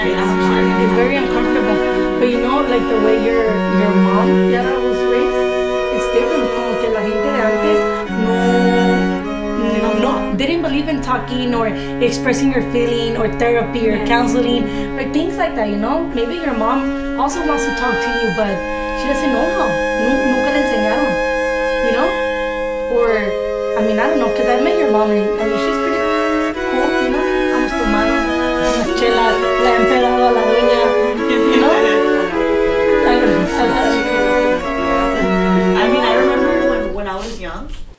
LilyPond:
<<
  \new Staff \with { instrumentName = "violin" } { \time 4/4 \tempo 4 = 52 ais'4 fis'4 cis''2 | dis''2 e''4 fis''4 | dis''4 f''2.~ | f''2. g''4 |
gis''1 | dis''2 e''4 fis''8 gis''8~ | gis''4 fis''8 e''8 d''4 cis''4 | b'4 fis''4 e''4 d''8 cis''8 | }
  \new Staff \with { instrumentName = "violin" } { \time 4/4 fis'4 dis'4 fis'4 ais'4 | b'2. ais'4 | gis'1~ | gis'2. ais'4 |
c''1~ | c''2 cis''4 b'4 | e''8 dis''8 cis''4 b'4 e'8 fis'8 | gis'4 ais'8 b'8 cis''8 ais'8 fis'4 | }
  \new Staff \with { instrumentName = "viola" } { \time 4/4 cis'4 dis'4 cis'4 fis'4~ | fis'2 gis'4 cis'4~ | cis'8 c'8 cis'2.~ | cis'1 |
dis'1 | gis'2. fis'4 | e'4 fis'4. gis'8 a'4 | e'4. d'8 cis'8 fis'4 e'8 | }
  \new Staff \with { instrumentName = "cello" } { \time 4/4 fis4 b4 ais4 fis4 | b4 ais4 gis4 fis4 | gis4 cis2.~ | cis2 cis'4 ais4 |
gis1~ | gis2 cis'8 dis'8 e'8 dis'8 | cis'8 b8 ais4 b4 cis'8 d'8 | e'8 d'8 cis'8 b8 ais8 fis8 b4 | }
>>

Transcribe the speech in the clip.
I- it's I'm hard. it's It's very You know? uncomfortable. Mm-hmm. But you know, like the way your your mom Yara was raised, it's different. Como que la gente de antes no. They don't no, talk. they didn't believe in talking or expressing your feeling or therapy or Yes. counseling mm-hmm. or things like that, you know? Maybe your mom also wants to talk to you, but she doesn't know how. Nu- mm-hmm. Nunca le enseñaron, you know? Or, I mean, I don't know, because I met your mom and, I mean, she's pretty cool, you know? Hemos tomado unas chelas, la he empedado a la doña, you know? Agarra la peda. Aga- aga- She can open up, yeah. I mean, I remember when when I was young,